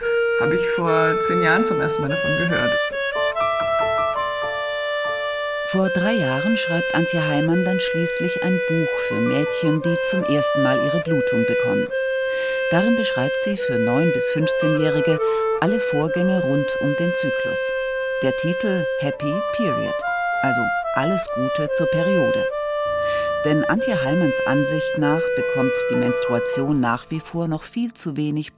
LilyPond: \new Staff \with { instrumentName = "clarinet" } { \time 4/4 \tempo 4 = 72 ais'4 a'4. cis''8 d''8 cis''16 d''16 | e''4 d''2 c''4~ | c''4 b'2~ b'8. c''16~ | c''16 d''4 b'4 c''4.~ c''16~ |
c''16 b'4 c''8 b'8 a'8 b'8 c''8.~ | c''2. d''4 | f''4 e''8 d''8 c''4 d''4~ | d''8 c''4. b'2 | }